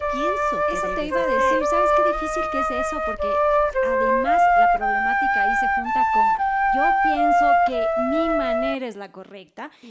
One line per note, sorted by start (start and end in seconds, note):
0.00 1.05 D5
1.10 1.60 C5
1.60 2.11 D5
2.11 3.17 D#5
3.18 3.71 D5
3.74 4.24 C5
4.24 4.77 F5
4.80 5.84 G5
5.84 6.37 A5
6.37 7.16 G5
7.16 7.69 F5
7.71 8.75 E5